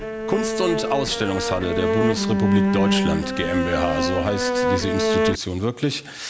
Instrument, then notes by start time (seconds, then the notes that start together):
cello
0.00 A3
1.08 A#3
1.62 A3
2.15 G3
3.21 C4
4.26 B3
4.80 A3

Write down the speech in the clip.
Kunst- und Ausstellungshalle der Bundesrepublik Deutschland GmbH, so heißt diese Institution wirklich,